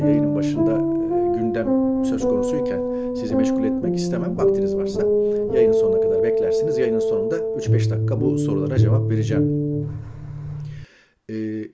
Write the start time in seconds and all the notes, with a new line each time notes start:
0.00 D4
0.56 E4
1.09 F4
1.64 C4
2.20 B3
3.31 C4
3.82 F3
4.39 G3
4.94 G#3
5.49 A3
7.66 A2
8.16 D3
8.75 A2
9.30 D3